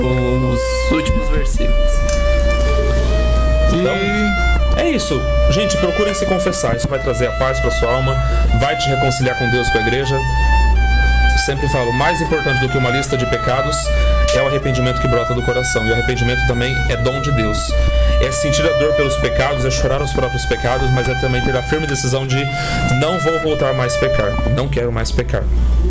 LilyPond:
\new Staff \with { instrumentName = "violin" } { \time 4/4 \tempo 4 = 78 c''2 d''2 | dis''4 f''4 d''2~ | d''4 e''2 f''4 | g''4 a''4 g''4 a''4 |
g''8 f''8 e''4 d''4 e''4 | fis''4 g''8 fis''8 e''4 d''4~ | d''2 g''2~ | g''4 f''4 e''8 d''4. | }